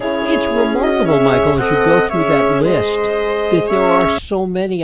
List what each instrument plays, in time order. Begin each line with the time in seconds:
0.00 bassoon C#3, horn E4, viola G#4, clarinet C#5
0.54 bassoon C#4
0.78 horn F#4, clarinet D#5
1.05 horn G#4, viola C#5, clarinet E5
1.57 bassoon C4, horn A4, viola D#5, clarinet F#5
2.09 bassoon C#4, horn G#4, viola C#5, clarinet E5
2.63 bassoon G#3, viola C5, clarinet D#5
3.66 bassoon C#4, viola C#5, clarinet E5